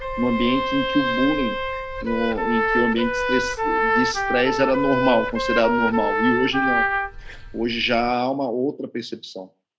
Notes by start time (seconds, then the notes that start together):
0.00 C5
2.05 B4
2.36 A4
2.97 B4
3.57 A4
4.14 G4
4.43 A4
4.72 B4
5.34 C5
5.62 A#4
5.92 A4
6.52 G4